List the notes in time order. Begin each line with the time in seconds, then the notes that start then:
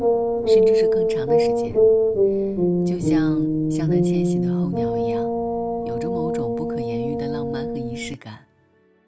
0.00 A#3
0.44 A3
1.27 A#3
1.74 A3
2.15 G3
2.56 F3
3.02 D#3
3.87 F3
4.73 A#3